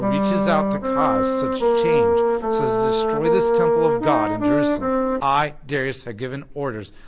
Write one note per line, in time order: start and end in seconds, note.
0.00 0.80 G3
0.80 1.59 C4
1.59 2.39 A#3
2.41 3.21 A3
3.22 3.99 A#3
3.99 4.39 D#4
4.39 4.79 D4
4.80 5.20 C4